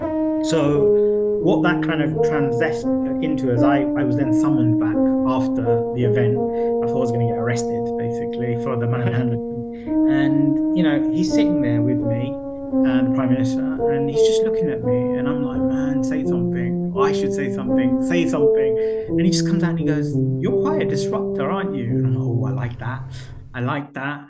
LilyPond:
\new Staff \with { instrumentName = "tuba" } { \time 4/4 \tempo 4 = 85 dis'4 gis4 dis4 ais4 | c'4 d'4 dis'4 c'4 | ais8 gis8 ais2.~ | ais2 dis'2 |
d'4 cis'4 c'4. ais8 | a4 b4 c'4 f4 | g4 c'4 a4 e4 | d8 c8 g2 c4 | }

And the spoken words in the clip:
so what that kind of transest into as I, I was then summoned back after the event. I thought I was going to get arrested basically for the manhandling. and, you know, he's sitting there with me and the prime minister and he's just looking at me and i'm like man say something. I should say something. Say something. And he just comes out and he goes you're quite a disruptor aren't you? And i'm like oh i like that. I like that.